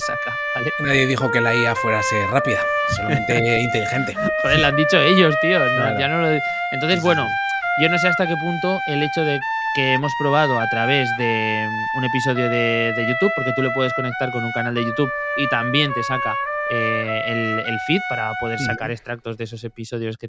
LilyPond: \new Staff \with { instrumentName = "trumpet" } { \time 4/4 \tempo 4 = 102 d''2 ais'4 c''4 | d''4 f''2 dis''4 | d''4 dis''4 f''2 | g''4 f''4 g''2 |
a''4 ais''4 g''4 a''4~ | a''4 e''2. | fis''4 d''2 cis''4 | d''4 e''4 fis''2 | }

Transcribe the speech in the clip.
saca, ¿vale? Nadie dijo que la IA fuera ser rápida, solamente inteligente. Joder, lo han dicho ellos, tío. ya no Entonces, bueno, yo no sé hasta qué punto el hecho de que hemos probado a través de mm, un episodio de, YouTube, porque tú le puedes conectar con un canal de YouTube y también te saca eh, el, feed para poder sacar extractos de esos episodios que